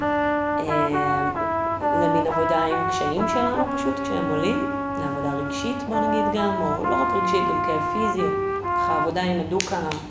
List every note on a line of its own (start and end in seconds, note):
0.00 0.66 D4
0.69 0.92 E4
0.93 1.35 F#4
1.35 1.80 E4
1.80 2.26 D4
2.30 2.69 E4
2.69 3.15 F#4
3.19 3.53 E4
3.56 3.64 D4
3.64 5.91 C#4
5.92 6.35 D4
6.35 6.81 E4
6.83 8.17 F4
8.17 8.63 G4
8.63 9.08 F4